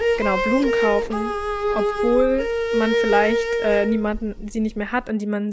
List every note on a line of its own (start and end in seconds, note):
0.00 0.20 A#4
0.20 0.63 C5
0.63 1.06 A#4
1.11 2.38 G#4
2.38 4.10 A#4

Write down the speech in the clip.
genau, Blumen kaufen, obwohl man vielleicht äh, niemanden sie nicht mehr hat, an die man